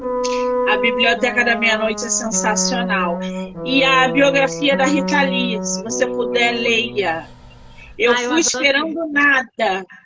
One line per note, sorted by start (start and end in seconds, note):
0.00 1.15 B3
1.15 2.30 G#3
2.30 3.48 F#3
3.54 4.70 E3
4.70 5.84 F#3
5.84 7.02 B2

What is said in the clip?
A Biblioteca da Meia-Noite é sensacional. E a biografia da Rita Lee, se você puder, leia. Eu ah, fui eu esperando nada